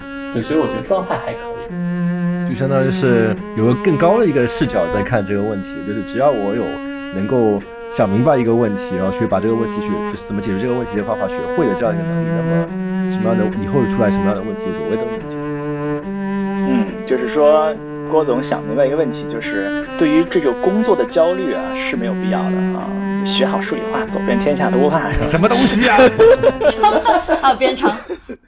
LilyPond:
\new Staff \with { instrumentName = "cello" } { \time 4/4 \tempo 4 = 71 cis'8 c'8 ais4 f4 fis4 | gis4 ais8 b8 cis'2~ | cis'4 ais4 b4 gis4 | ais4 b4 e4 fis4 |
g4 a4 d4 g4 | a4 d2 d'8 c'8 | b4 c'4 fis4 g4 | a8 g8 fis8 d8 g8 a8 c'8 a8 | }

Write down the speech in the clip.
对，所以我觉得状态还可以。就相当于是有个更高的一个视角在看这个问题，就是只要我有能够想明白一个问题，然后学把这个问题学，就是怎么解决这个问题的方法学会的这样一个能力，那么什么样的以后出来什么样的问题，我总归都能解决它。嗯嗯，就是说郭总想明白一个问题，就是对于这种工作的焦虑啊是没有必要的啊，就学好数理化，走遍天下都不怕，是吧？什么东西啊？啊，编程。